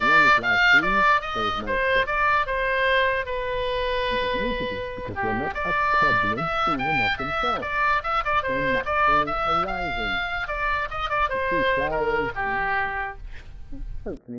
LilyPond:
\new Staff \with { instrumentName = "oboe" } { \time 4/4 \tempo 4 = 146 d''4 f''4 d''4 dis''4 | c''4 d''4 c''2 | b'1~ | b'8 g'4 d''2 e''8~ |
e''8 g''4 e''4 d''4 e''8 | d''8 c''4 d''4 e''4 f''8~ | f''4. d''4 dis''8 d''8 c''8~ | c''4 ais'4 g'2 | }